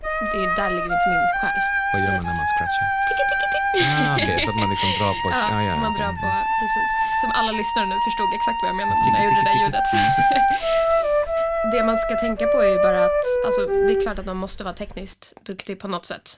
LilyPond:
\new Staff \with { instrumentName = "flute" } { \time 4/4 \tempo 4 = 136 dis''2 f''4 g''4~ | g''4 gis''4 g''2~ | g''4. gis''8 ais''2~ | ais''2 a''2~ |
a''4 ais''2. | a''2 g''2 | e''4 d''8 e''2~ e''8 | d''2 b'4 g'4 | }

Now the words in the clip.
det, där ligger inte min själ. Vad gör man när man scratchar? Ticka, ticka, tick. Ah, Okej, så att man liksom drar på... Ja, ja, ja, man okej. drar på, precis. Som alla lyssnare nu förstod exakt vad jag menade när jag gjorde det där ljudet. Det man ska tänka på är ju bara att, alltså det är klart att man måste vara tekniskt duktig på något sätt.